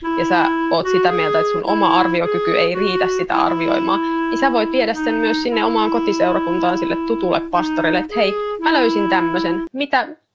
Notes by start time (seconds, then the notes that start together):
0.01 E4
0.82 F#4
1.08 G#4
1.64 E4
2.21 G#4
2.71 F#4
3.29 E4
4.92 D#4
5.48 E4
7.51 D#4
8.09 G#4
8.58 E4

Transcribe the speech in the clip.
ja sä oot sitä mieltä, että sun oma arviokyky ei riitä sitä arvioimaan, niin sä voit viedä sen myös sinne omaan kotiseurakuntaan sille tutulle pastorille, että hei, mä löysin tämmöisen, mitä,